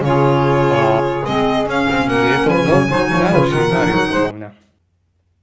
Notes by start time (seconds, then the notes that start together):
0.00 C#3 F4 G#4 C#5
1.25 G#3 C4 D#5
1.64 C#4 F5
1.90 C4
2.07 A#3 A#4 F#5
2.46 F3 B4 G#5
2.67 C#3 C#5
2.88 F#3 D#4 C5
3.09 F3 C#5
3.30 C#3 F4 B4
3.49 D#3 A#4 F#5
3.69 F3 D#4
3.79 D4
3.88 F#3 D#4
4.10 G#3 C5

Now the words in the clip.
A je to, no, najlepší Mario podľa mňa.